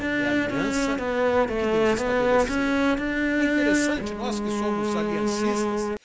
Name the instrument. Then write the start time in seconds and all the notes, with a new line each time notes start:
cello
0.00 D4
0.49 C#4
0.98 B3
1.49 A3
1.97 B3
2.48 C#4
2.97 D4
4.00 G#3